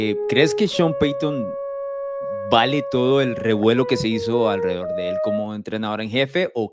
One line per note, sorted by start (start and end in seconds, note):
0.00 0.68 G#4
0.70 3.73 C#5
3.73 4.07 B4
4.10 4.78 A#4
4.80 5.46 D#5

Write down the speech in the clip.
¿Crees que Sean Payton vale todo el revuelo que se hizo alrededor de él como entrenador en jefe o